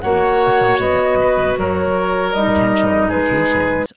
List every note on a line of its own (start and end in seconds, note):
0.00 0.78 A#3
0.00 2.35 F#4
0.00 1.18 C#5
0.00 0.77 F#5
0.78 1.55 B3
0.78 1.55 D#5
1.20 1.59 B4
1.57 2.34 F#3
1.57 3.08 A#4
1.57 2.33 C#5
2.33 3.10 G3
2.33 3.86 D#4
2.33 3.10 D#5
3.08 3.86 G#3
3.08 3.85 G#4
3.08 3.86 B4